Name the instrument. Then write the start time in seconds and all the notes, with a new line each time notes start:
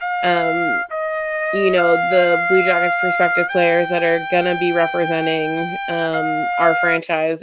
trumpet
0.00 F5
0.90 D#5
1.76 F5
3.49 G5
6.12 F5